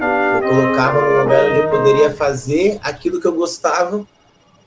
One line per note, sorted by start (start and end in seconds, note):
0.00 0.43 B3
0.00 0.43 D4
0.00 0.64 G4
0.00 0.41 F5
0.41 0.83 C4
0.41 0.85 C4
0.41 0.84 D#5
0.64 0.83 G#4
0.83 1.06 A#3
0.83 1.26 F4
0.83 1.89 A#4
0.83 1.28 D5
1.06 1.28 G#3
1.27 1.49 G3
1.27 2.12 D#4
1.27 1.70 D#5
1.49 1.70 D#3
1.70 2.13 G#3
1.70 2.13 C5
1.91 2.12 G#4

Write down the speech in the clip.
me colocava num lugar onde eu poderia fazer aquilo que eu gostava.